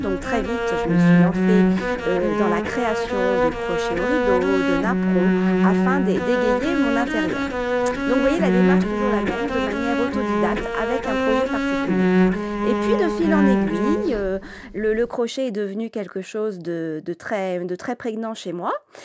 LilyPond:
\new Staff \with { instrumentName = "cello" } { \time 4/4 \tempo 4 = 136 cis'8 c'8 ais4 f4 fis4 | b8 ais8 gis4 ais4 b4 | ais4 b4 cis'4 fis4~ | fis2 b4 cis'4 |
dis'8 cis'8 b4 cis'4 fis4 | gis4 ais8 c'8 cis'4 gis4 | ais4 c'4 cis'4 fis4 | gis2 g4 gis4 | }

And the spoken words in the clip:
Donc très vite, je me suis lancée dans la création de crochets au rideau, de napperons, afin d'égayer mon intérieur. Donc vous voyez la démarche toujours la même, de manière autodidacte, avec un projet particulier. Et puis de fil en aiguille, euh, le, crochet est devenu quelque chose de, très, de très prégnant chez moi.